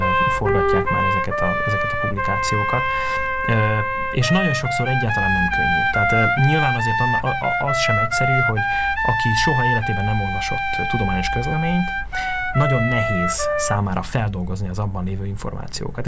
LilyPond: \new Staff \with { instrumentName = "trumpet" } { \time 4/4 \tempo 4 = 139 c''4 g'4 c''4 d''4~ | d''4 c''2.~ | c''4.~ c''16 dis''4 f''8 g''8 gis''16~ | gis''8. g''4 f''4 g''4 a''16~ |
a''8. g''8 f''8 e''4 f''4 g''16~ | g''8. a''2 g''4~ g''16~ | g''1 | fis''4 e''2 d''4 | }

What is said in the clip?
forgatják már ezeket a, ezeket a publikációkat, és nagyon sokszor egyáltalán nem könnyű. Tehát nyilván azért az sem egyszerű, hogy aki soha életében nem olvasott tudományos közleményt, nagyon nehéz számára feldolgozni az abban lévő információkat.